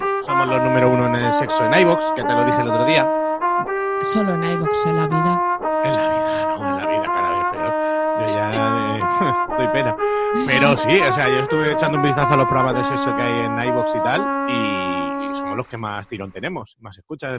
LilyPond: \new Staff \with { instrumentName = "trombone" } { \time 4/4 \tempo 4 = 123 g'8 f'8 dis'4. d'8 dis'4~ | dis'8 d'4 dis'4. f'8 g'8~ | g'4. gis'4 f'4 dis'8~ | dis'4. cis'8 dis'8 f'4 dis'8~ |
dis'4. cis'4 f'4 dis'8~ | dis'8 gis'4 cis'8 dis'8 f'16 fis'16 gis'8 ais'8 | dis'8 fis'8 f'4 cis'2 | dis'4 cis'2. | }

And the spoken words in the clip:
Somos los número uno en el sexo en iVox, que te lo dije el otro día. Solo en iVox en la vida. En la vida, no, en la vida cada vez peor. Yo ya eh, doy pena. Pero sí, o sea, yo estuve echando un vistazo a los programas de sexo que hay en iVoox y tal, y, y somos los que más tirón tenemos, más escuchas,